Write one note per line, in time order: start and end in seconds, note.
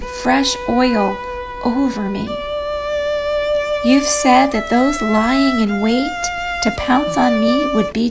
0.01 2.26 B4
2.26 4.52 D5
4.52 5.66 E5
5.68 6.77 F5
6.77 7.90 D5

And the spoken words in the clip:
fresh oil over me. You've said that those lying in wait to pounce on me would be